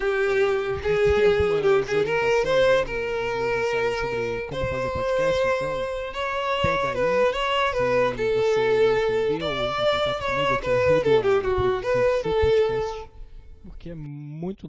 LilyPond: \new Staff \with { instrumentName = "violin" } { \time 4/4 \tempo 4 = 147 g'2 gis'2 | g'8 gis'8 ais'4 c''4 ais'4~ | ais'2. c''4~ | c''2. cis''4~ |
cis''4 b'4 cis''4 b'4 | a'2. d''4~ | d''4 cis''4 b'4 a'8 g'8 | fis'4 b'4 a'2 | }